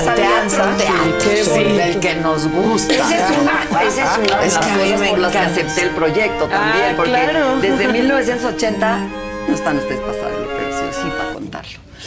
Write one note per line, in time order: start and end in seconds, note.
0.00 0.43 A#3
0.00 0.43 F4
0.00 0.89 A#4
0.00 0.47 D5
0.43 0.89 G3
0.43 0.88 G4
0.43 0.90 D#5
0.89 1.34 A3
0.89 1.82 F4
0.89 1.35 C5
0.89 1.35 F5
1.34 1.80 A#3
1.34 3.77 A#4
1.34 1.82 D5
1.82 3.31 D#3
1.82 4.66 D#4
1.82 4.19 G5
3.31 3.50 D#4
3.50 3.72 D4
3.75 3.97 C4
3.75 4.65 C5
3.99 4.21 A#3
4.19 4.66 G#3
4.19 5.10 F5
4.65 4.88 A#3
4.65 5.09 D4
4.65 9.09 A#4
4.88 5.11 G#3
5.09 5.35 G3
5.09 6.22 D#4
5.09 6.02 G5
5.36 5.57 F3
5.57 6.02 D#3
6.02 6.46 A#3
6.02 6.48 F5
6.24 6.47 D4
6.46 7.71 D#3
6.46 9.99 D#4
6.46 8.62 G5
7.73 8.64 D#4
8.62 9.09 G3
8.62 9.06 A#5
9.06 10.45 G#3
9.06 10.43 C5
9.06 9.97 G#5
10.01 10.92 G#4
10.01 10.46 D#5
10.43 10.91 C#4
10.43 11.34 C#5
10.43 10.92 F5
10.92 11.35 A#3
10.92 11.13 C#4
10.92 11.35 F#5
11.13 11.35 D#4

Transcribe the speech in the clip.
esa Teatro, alianza. teatro, sí, del que nos gusta. Esa es una, esa es una de Es las cosas por las que acepté el proyecto también, Ah, porque claro. desde 1980 no están ustedes para saberlo, pero sí o sí para contarlo.